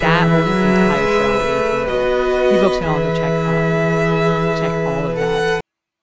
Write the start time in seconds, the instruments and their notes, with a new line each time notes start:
0.00 cello E3, viola G#4, violin B4 E5
0.46 cello F#3
0.93 cello G#3
1.41 cello A3
1.86 cello B3, viola F#4, violin D#5
2.82 cello E3, viola G#4, violin E5
5.14 viola A4, violin F#5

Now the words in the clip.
that, and we'll link the entire show, and you can go, you folks can all go check, um, check all of that